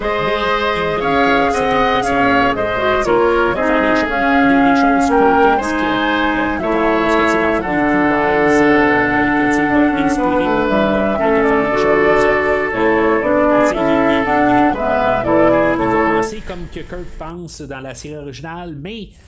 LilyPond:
<<
  \new Staff \with { instrumentName = "flute" } { \time 4/4 \tempo 4 = 118 dis''2 f''4 fis''4 | f''4 dis''4 cis''4 dis''4 | f''2 g''4 gis''4~ | gis''4 e''2 fis''4~ |
fis''1~ | fis''4 e''4. d''4.~ | d''4 cis''4 d''4 e''4 | fis''4 e''4 d''4 cis''4 | }
  \new Staff \with { instrumentName = "oboe" } { \time 4/4 c''2 cis''4 dis''4 | cis''4 c''4 ais'4 gis'4~ | gis'2 ais'4 c''4~ | c''4 cis''2 a'4~ |
a'1 | b'2 a'2~ | a'2~ a'8 gis'8 a'4~ | a'4 b'4 a'8 gis'8 a'4 | }
  \new Staff \with { instrumentName = "clarinet" } { \time 4/4 gis'1~ | gis'4. fis'8 f'4 dis'4 | cis'2. dis'4~ | dis'4 e'2 d'4~ |
d'1~ | d'2 cis'4 fis'4~ | fis'4 e'4 d'4 e'4 | d'4 b4 e'2 | }
  \new Staff \with { instrumentName = "bassoon" } { \time 4/4 gis2 cis'4 c'4 | cis'4 gis4 ais4 c'4 | cis'2 ais4 gis4~ | gis4 a2 d4~ |
d2. d'8 cis'8 | b8 a8 g4 a4 d4~ | d4 a4 b4 cis'4 | d'4 gis4 e4 a4 | }
>>